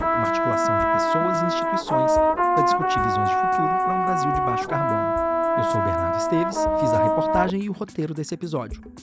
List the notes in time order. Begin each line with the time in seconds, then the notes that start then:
0.00 E4
1.90 D#4
2.37 F4
2.80 F#4
4.70 E4
6.54 D#4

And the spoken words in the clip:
uma articulação de pessoas e instituições para discutir visões de futuro para um Brasil de baixo carbono. Eu sou o Bernardo Esteves, fiz a reportagem e o roteiro desse episódio,